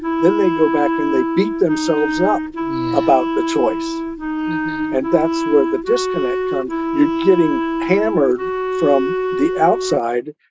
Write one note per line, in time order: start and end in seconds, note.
0.00 1.65 E4
1.65 2.48 D#4
2.54 4.17 E4
4.17 5.00 D#4
5.00 5.83 E4
5.83 6.66 F#4
6.66 8.33 E4
8.35 10.00 F#4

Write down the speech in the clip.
then they go back and they beat themselves up yeah. about the choice. Mm-hmm. and that's where the disconnect comes. You're getting hammered from the outside